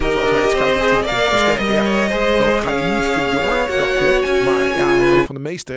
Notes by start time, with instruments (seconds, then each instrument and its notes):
0.00 cello D#4, viola G4, violin A#4 D#5
0.23 cello D4
0.53 cello C4, violin C5
0.78 viola G#4
1.02 cello A#3, viola A#4, violin D5 F5
1.31 cello G#3
1.56 cello G3, violin D#5
1.84 violin C#5
2.09 cello G#3, viola G#4, violin C5
2.62 cello C#4, violin C#5 F5
3.41 cello B3
3.68 cello A#3, viola F#4, violin F#5
3.96 cello B3
4.21 cello C#4, violin G#5
4.75 cello C#3, viola F4
4.99 violin B4